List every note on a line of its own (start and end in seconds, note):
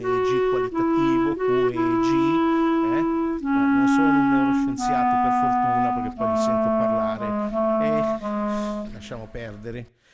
0.00 0.68 F#4
0.71 1.36 E4
1.36 1.70 F#4
1.73 3.40 E4
3.40 4.76 C#4
4.76 6.12 B3
6.16 7.16 A3
7.16 7.50 G#3
7.50 8.18 A3
8.18 8.86 G#3